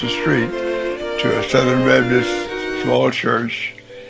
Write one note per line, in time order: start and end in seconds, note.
0.00 0.48 A#3
0.00 0.50 D4
0.00 1.00 F4
0.00 0.49 A#4
0.50 0.99 A3
0.50 1.24 F4
0.50 0.97 C5
0.97 1.50 A#3
0.97 1.47 A#4
0.97 1.46 D5
1.24 1.49 G4
1.47 1.95 C4
1.47 1.99 G#4
1.47 1.97 C5
1.47 1.98 D#5
1.95 2.45 D4
1.95 2.47 F4
1.95 2.96 A#4
1.95 2.48 F5
2.47 2.96 D#4
2.47 2.96 F#4
2.47 2.96 F#5